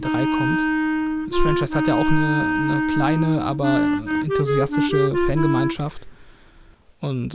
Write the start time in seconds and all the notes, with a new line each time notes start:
0.00 D#4
1.29 F4
1.67 D#4
3.59 D4
4.02 D#4
4.27 G4
4.44 G#4
4.68 D4
4.89 G4
5.10 F4
5.31 E4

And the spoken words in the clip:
3 kommt. Das Franchise hat ja auch eine, eine kleine, aber äh, enthusiastische Fangemeinschaft. Und